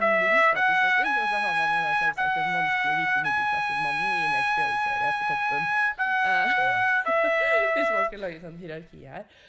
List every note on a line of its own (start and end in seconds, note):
0.00 0.55 E5
0.55 1.04 F#5
1.04 2.13 G#5
2.16 3.23 F#5
3.23 5.96 G#5
5.97 7.04 F#5
7.04 8.13 E5